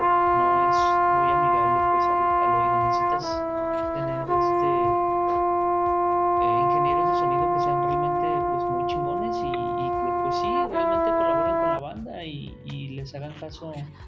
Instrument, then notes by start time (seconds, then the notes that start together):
trombone
0.00 F4
3.21 E4
4.27 F4
10.72 E4